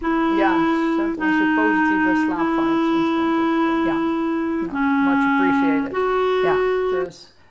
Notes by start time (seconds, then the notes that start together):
0.01 E4
1.17 D#4
2.35 E4
4.71 C#4
5.91 F#4